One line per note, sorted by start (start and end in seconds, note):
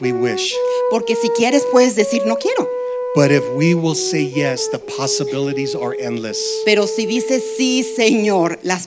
0.02 0.50 F#4
0.51 0.98 B4
0.98 1.44 A#4
1.44 1.93 B4
1.96 2.40 C#5
2.40 3.86 B4
3.87 4.32 F#4
4.32 4.56 B4
4.56 4.80 A4
4.81 6.26 G#4
6.26 8.68 A4